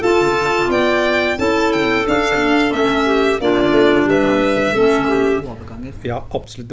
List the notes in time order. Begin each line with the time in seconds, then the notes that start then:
0.00 F4 A4 A5
0.69 B3 D5 G5
1.37 C#4 E4 A4 A5
1.72 G5
2.04 D4 F5
2.69 A3 C#4 E5
3.05 G4
3.40 A#3 D4 F4 D5
3.71 A3
4.05 G3 B4 E5
4.71 A3 C#4 A4
5.07 G4